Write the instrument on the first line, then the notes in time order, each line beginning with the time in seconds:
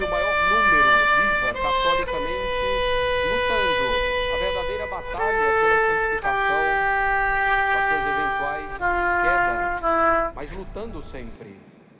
oboe
0.00 D5
1.54 C5
2.06 B4
5.18 A4
6.22 G4
8.79 F4
9.80 E4